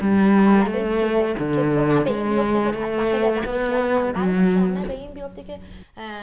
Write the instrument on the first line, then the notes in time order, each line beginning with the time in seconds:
cello
0.00 G3
0.66 A3
1.38 D3
2.06 G#3
2.73 A3
3.45 B3
4.14 F#3